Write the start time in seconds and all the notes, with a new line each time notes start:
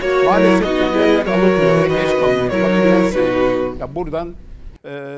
0.00 A#3 F#4 C#5
0.30 F#3 E4 A#4
0.61 B3 D#4 F#4 D#5
0.91 E4 G#4
1.22 F#3 F#4 A#4 C#5
1.57 E3
1.87 D#3 B4 D#5
2.18 B2
2.49 F#3 E4 A#4 C#5
2.67 D#4
2.81 E4
3.11 B2 D#4 F#4 B4